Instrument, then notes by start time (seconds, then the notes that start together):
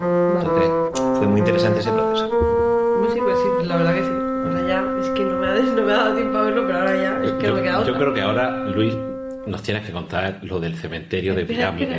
bassoon
0.00 F3
0.44 E3
0.92 C3
1.38 F3
1.83 A3
2.29 A#3
3.17 B3
3.66 C4